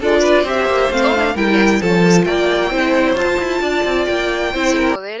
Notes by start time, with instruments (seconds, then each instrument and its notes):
0.00 cello D4, viola F4, violin A4 D5
0.20 violin B4
0.43 cello C4, viola G4, violin C5 E5
0.66 cello A#3
0.90 cello A3, viola C4, violin F5
1.14 viola D4
1.34 cello G3, viola E4, violin A#4 G5
1.81 cello F3, viola F4, violin A4 A5
2.24 cello A#3, violin D5 G5
2.71 cello C4, viola E4, violin C5
3.15 cello F4, viola F4, violin A5
3.38 cello E4
3.61 cello D4, violin D5
3.84 cello C4
4.05 cello A#3, violin G5
4.52 cello C4, viola E4, violin C5
4.76 violin A#4